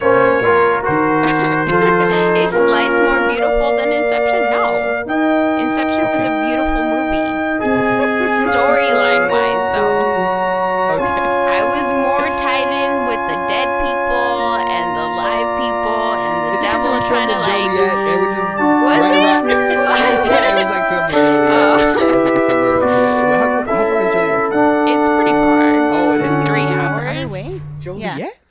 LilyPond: <<
  \new Staff \with { instrumentName = "trumpet" } { \time 4/4 \tempo 4 = 71 cis''4 c''2 ais'4 | f''2 g''2~ | g''4 gis''4 f''4 ais''4~ | ais''4 gis''2.~ |
gis''4 ais''2.~ | ais''2 a''4 g''4~ | g''4 fis''4 e''4 d''4 | e''4 fis''2. | }
  \new Staff \with { instrumentName = "horn" } { \time 4/4 c''8 ais'4. a'4 f'4 | d''2 dis''2~ | dis''2 cis''2~ | cis''1~ |
cis''2 d''2~ | d''1 | e''4 d''4 b'2 | a'1 | }
  \new Staff \with { instrumentName = "trombone" } { \time 4/4 cis'8 f'8 fis'4 f'8 dis'8 cis'4 | ais'1~ | ais'4 gis'2 fis'4~ | fis'4 f'2.~ |
f'1~ | f'4 g'4 fis'4 g'8 fis'8 | e'4 a'4 g'4 fis'4 | e'4 d'2 cis'4 | }
  \new Staff \with { instrumentName = "tuba" } { \time 4/4 ais4 dis4 f4 ais4~ | ais2 dis'2~ | dis'4 c'4 cis'8 b8 ais8 gis8 | fis4 cis'2.~ |
cis'4 ais2.~ | ais4 g4 d'4 b4 | cis'4 d'4 e'4 b4 | cis'4 d'2 d4 | }
>>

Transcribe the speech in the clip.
my God. is Slice more beautiful than Inception? No. Inception was a beautiful movie. Okay. Storyline wise, though. Okay. I was more tied in with the dead people and the live people and the Is it because it devil was trying filmed to in like. Joliet, and which is Was right it? around? Was yeah, it? it was like filmed in Joliet, Oh. which I think it's somewhere around here. Well, How clo- how far is Joliet from here? It's pretty far. Oh, it is Three Isn't it the other hours. way? Joliet.